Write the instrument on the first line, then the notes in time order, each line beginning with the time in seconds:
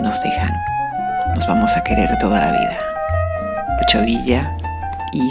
flute
0.00 F#5
0.46 G#5
0.91 F#5
1.38 F5
1.82 F#5
2.28 F5
2.74 D#5
3.65 F5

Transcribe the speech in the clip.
nos dejan. Nos vamos a querer toda la vida. Lucha Villa y